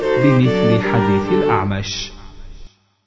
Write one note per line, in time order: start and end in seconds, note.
0.00 0.41 D#4
0.00 0.22 F#4
0.00 0.21 A4
0.00 0.42 C5
0.22 0.42 G4
0.43 0.84 F#3
0.43 1.65 D4
0.43 0.82 A4
0.43 0.83 D5
0.82 1.24 G3
0.82 1.43 G4
0.82 1.23 A#4
1.24 1.65 D3
1.24 1.67 A4
1.44 1.65 F#4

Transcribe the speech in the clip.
بمثل حديث الأعمش.